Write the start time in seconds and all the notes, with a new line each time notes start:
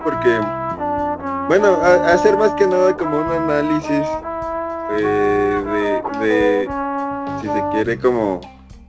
0.00 E4
0.78 D4
1.19 C#4
1.56 D4
3.02 E4
3.82 D#4
4.22 E4
5.03 F#4
5.64 E4
5.82 D#4
6.07 C#4
6.27 B3
6.64 C#4
7.45 D4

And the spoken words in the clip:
Porque, bueno, hacer más que nada como un análisis eh, de, si se quiere, como